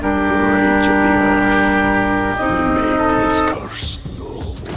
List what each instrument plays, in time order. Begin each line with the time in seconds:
0.00 bassoon G3, clarinet D4, oboe G4, flute A#4
2.36 bassoon C4, clarinet D#4, flute D#5
2.97 oboe A4